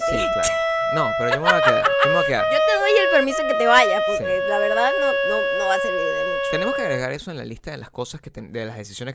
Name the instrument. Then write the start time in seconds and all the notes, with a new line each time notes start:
clarinet
0.00 E5
1.41 D#5
1.85 C#5
2.36 D#5
2.80 C#5
3.28 D#5
4.21 C#5